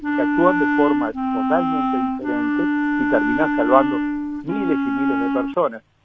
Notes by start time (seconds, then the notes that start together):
0.00 D4
1.11 C4
2.20 D4
4.44 C#4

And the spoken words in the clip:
que actúan de forma totalmente diferente y terminan salvando miles y miles de personas.